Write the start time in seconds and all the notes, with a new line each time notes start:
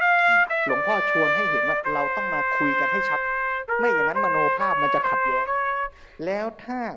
0.00 F5
0.49 E5
0.69 D5
1.84 C5
3.68 A#4
4.14 C5
4.58 C#5
5.03 C5
5.46 C#5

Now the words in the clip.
หลวงพ่อชวนให้เห็นว่าเราต้องมาคุยกันให้ชัดไม่อย่างนั้นมโนภาพมันจะขัดแย้งแล้วถ้า